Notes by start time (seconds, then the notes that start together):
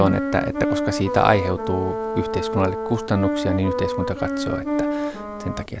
0.00 C#4
0.53 D4
1.03 B3
1.56 A3
3.10 D4
3.62 B3
4.14 C#4
4.63 D4
5.13 G#3